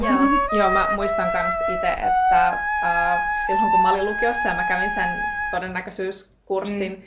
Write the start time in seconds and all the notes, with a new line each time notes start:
0.02 C#5
0.48 D#5
0.98 E5
2.00 F#5
2.49 G#5
3.46 A5
3.96 G#5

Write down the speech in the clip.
Joo. Joo, mä muistan myös itse, että äh, silloin kun mä olin lukiossa ja mä kävin sen todennäköisyys kurssin, mm.